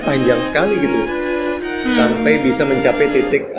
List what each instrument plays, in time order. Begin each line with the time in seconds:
0.00 cello C4, viola D#4, violin D#5 G#5
0.55 cello C#4, viola F4, violin G#4
0.81 violin A#4
1.07 cello D4, violin B4
1.60 cello D#4, violin A#4 F#5
1.88 viola D#4
2.12 cello A#3, violin F5
2.67 viola D4
3.06 violin G#4